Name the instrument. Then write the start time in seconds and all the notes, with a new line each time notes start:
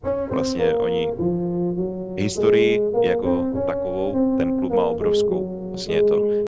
tuba
0.03 C#4
0.30 C4
0.58 A#3
1.18 F3
1.76 F#3
2.36 G#3
2.93 A#3
3.24 C4
3.54 C#4
4.13 C4
4.70 A#3
4.99 G#3
5.28 F#3
5.87 G#3